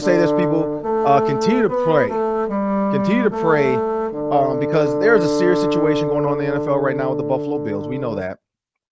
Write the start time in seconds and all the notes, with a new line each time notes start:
0.00 D3
0.82 A3
1.68 B3
2.08 A3
2.48 G3
3.30 A3
4.11 D3